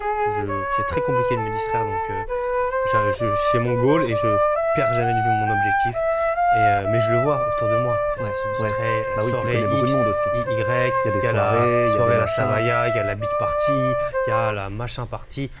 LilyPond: \new Staff \with { instrumentName = "flute" } { \time 4/4 \tempo 4 = 132 gis'4 cis''4 b'4 a'4~ | a'4 b'4 c''4 d''4 | b'8 c''8 d''4 e''4 fis''4 | g''4 e''4 f''4 e''4 |
d''2 c''2~ | c''4 d''2 c''4~ | c''4 d''2 e''4~ | e''4 d''2 c''4 | }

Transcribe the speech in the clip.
je, c'est très compliqué de me distraire. Donc, euh, je, je- c'est mon goal et je perds jamais de vue mon objectif. Et euh, mais je le vois autour de moi. Ça Ouais, se distrait. Bah oui, tu connais beaucoup X, de monde aussi. Y, il y a des soirées, il y a soirée des la. Savaya, il y a la beach party, il y a la machin party.